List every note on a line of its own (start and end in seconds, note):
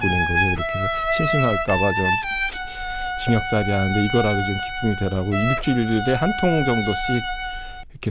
0.00 0.56 G#5
0.58 1.67 E5
1.67 2.23 A5
2.23 2.51 G5
2.53 5.31 F#5
5.31 5.59 E5
5.63 7.83 F#5